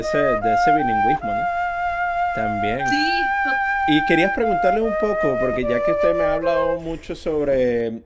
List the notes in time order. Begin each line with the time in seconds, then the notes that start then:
0.00 D#5
0.41 F5
0.78 G5
1.20 F5
2.78 G5
4.39 F5
4.80 D#5
5.61 D5
6.41 C5